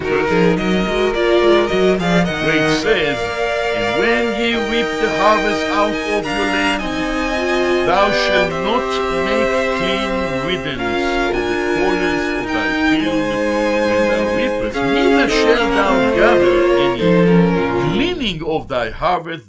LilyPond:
<<
  \new Staff \with { instrumentName = "violin" } { \time 4/4 \tempo 4 = 106 ais'4 dis''4 d''4 dis''8 f''8 | fis''4 f''2. | g''2~ g''8 gis''8 ais''4 | gis''2 g''4 e''4~ |
e''2. f''4 | gis''2 g''4 gis''4~ | gis''2 f''4 dis''8 f''16 fis''16 | f''8 dis''8 cis''4 c''8 ais'4. | }
  \new Staff \with { instrumentName = "violin" } { \time 4/4 fis'8 gis'8 ais'2~ ais'8 d''8 | dis''4 d''2. | dis''2. f''4 | dis''2 d''4 c''4~ |
c''2. ais'4~ | ais'2. c''4~ | c''2 gis'4 a'8 ais'8 | c''4. ais'8 a'4 f'4 | }
  \new Staff \with { instrumentName = "viola" } { \time 4/4 dis'4. fis'8 f'4 fis'8 gis'8 | ais'1~ | ais'1 | dis'4 f'4 g'2~ |
g'2. f'4~ | f'2 dis'2~ | dis'2 cis'4 dis'8 cis'8 | c'8 f'4. dis'8 cis'4. | }
  \new Staff \with { instrumentName = "cello" } { \time 4/4 dis8 f8 fis8 gis8 ais8 gis8 fis8 f8 | dis4 ais2. | dis'2. d'4 | c'2 b4 c'4~ |
c'2. cis'4 | d'2 dis'4 gis4~ | gis2 cis'4 c'8 ais8 | a4 ais4 f4 ais,4 | }
>>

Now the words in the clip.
verse 22, where it says, And when ye reap the harvest out of your land, thou shalt not make clean riddance of the corners of thy field when thou reapest, neither shalt thou gather any gleaning of thy harvest,